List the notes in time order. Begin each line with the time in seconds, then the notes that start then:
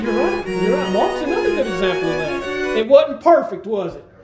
0.00 G#3 F4 B4 G#5
0.42 F#3 F#4 A#4 A#5
0.83 B3 D#5
1.25 F4 G#4 G#5
1.46 G#3
1.61 A#3 F#4 C#5 F#5
1.83 G#5
2.00 B3 D5
2.23 C#4 F4 C#5
2.40 D4 F#4 F#5
2.62 B4